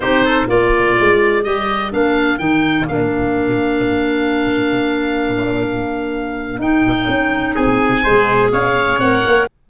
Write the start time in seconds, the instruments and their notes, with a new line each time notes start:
0.00 tuba C4, clarinet D#4, trumpet G4, oboe C5
0.24 trumpet A4
0.46 tuba A#3, clarinet F4, trumpet A#4, oboe D5
0.99 tuba G#3
1.43 tuba G3, clarinet G4, oboe D#5
1.91 tuba A#3, clarinet D4, oboe F5
2.38 tuba D#3, clarinet D#4, oboe G5
2.88 tuba A#3, clarinet D4, oboe F5
6.58 tuba D#4, clarinet D#4, oboe G5
7.08 tuba C#4
7.54 tuba C4, trumpet G#4, oboe G#5
8.03 tuba G#3, clarinet G#4, trumpet C5
8.52 tuba C#4, trumpet C#5, oboe F5
8.98 tuba C4, clarinet A#4, oboe F#5
9.26 tuba A#3